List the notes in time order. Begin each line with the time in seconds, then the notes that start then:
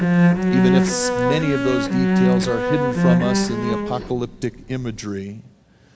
0.00 F3
0.36 F#3
0.89 B3
1.40 C#4
1.89 F#3
2.45 B3
2.94 F3
3.22 G3
3.47 G#3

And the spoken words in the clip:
even if many of those details are hidden from us in the apocalyptic imagery.